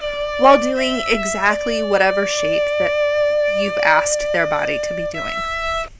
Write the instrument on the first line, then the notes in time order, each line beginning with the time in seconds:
violin
0.00 D5
0.76 E5
1.48 D5
5.13 E5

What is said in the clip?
while doing exactly whatever shape that you've asked their body to be doing?